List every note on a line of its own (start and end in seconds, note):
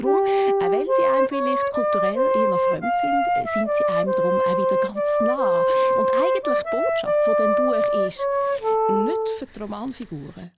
0.00 0.86 G4
0.86 1.28 C5
1.28 1.71 C#5
1.71 2.14 D5
2.14 2.78 C5
2.80 3.44 F5
3.44 3.65 E5
3.65 4.05 D5
4.05 4.90 C5
4.94 5.36 D5
5.36 6.41 C5
6.41 6.63 D5
6.63 7.04 E5
7.04 8.11 D5
8.15 8.58 C#5
8.58 9.43 A4